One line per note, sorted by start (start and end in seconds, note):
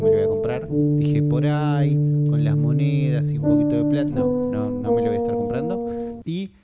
0.00 0.69 A3
0.69 3.43 D3
3.43 4.12 D4
4.15 4.84 B3
4.84 6.22 A#3